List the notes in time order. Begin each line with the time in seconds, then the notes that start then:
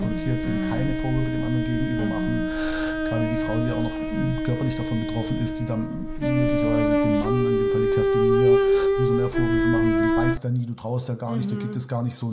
0.00 D#4
6.20 D4
7.24 G4
9.33 E4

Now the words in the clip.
Und hier jetzt eben keine Vorwürfe dem anderen gegenüber machen. Gerade die Frau, die ja auch noch körperlich davon betroffen ist, die dann möglicherweise dem Mann, in dem Fall die Kerstin mir, umso mehr Vorwürfe machen. Du weinst ja nie, du traust ja gar nicht, der gibt es gar nicht so